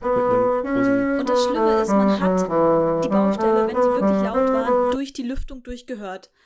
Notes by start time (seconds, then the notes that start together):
0.02 B3
0.63 C#4
1.24 B3
1.54 A3
1.87 G3
2.19 F#3
2.47 E3
3.09 G3
3.37 A3
3.73 B3
3.99 G3
4.32 C4
4.64 B3